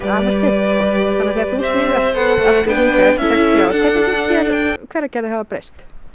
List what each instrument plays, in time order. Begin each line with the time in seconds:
0.00 cello G3, viola G4, violin B4 D5
1.58 cello C4, violin C5 E5
2.13 cello B3, viola A4, violin F#5
2.38 cello A3
2.65 cello B3, viola D4, violin B4 G5
3.16 cello C#4, viola E4, violin A4 E5
3.70 cello D4, viola D4, violin F#5
4.52 violin G5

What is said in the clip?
alast upp, sko. Þannig að þegar þú snýrði aft- aftur hingað eftir 60 ár, hvernig finnst þér hveragerði hafa breyst?